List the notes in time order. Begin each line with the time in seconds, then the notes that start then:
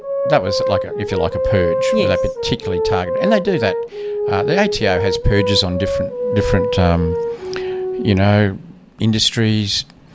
0.00 C#5
0.43 C5
0.87 G#4
1.08 A#4
1.29 C5
2.36 A#4
2.60 A4
3.03 C5
3.44 A#4
3.91 G#4
4.78 A#4
5.21 B4
5.66 C#5
6.09 B4
6.95 A#4
7.38 F#4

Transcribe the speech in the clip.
That was like a, if you like a purge. Yes. They particularly targeted, and they do that. Uh, the ATO has purges on different different, um, you know, industries,